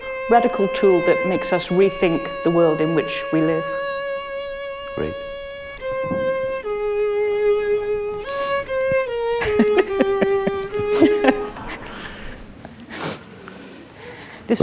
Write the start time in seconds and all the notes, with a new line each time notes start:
0.00 C5
1.67 C#5
5.80 C5
6.62 G#4
8.24 C#5
8.67 C5
9.07 A#4
9.45 G#4
9.88 G4
10.70 G#4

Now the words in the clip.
radical tool that makes us rethink the world in which we live. Great. this Okay.